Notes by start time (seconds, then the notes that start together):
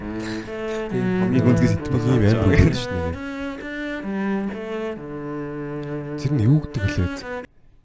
0.00 A2
0.46 A3
0.90 F#3
1.32 E3
1.79 D3
2.25 A3
2.74 B3
3.13 C#4
3.61 D4
4.03 G3
4.53 A3
4.96 D3
6.77 D4
6.98 C#4
7.21 B3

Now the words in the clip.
Тийм. Хамгийн гүнзгий нэг юм гэж нэг юм. Тэр нь юу гэдэг лээ?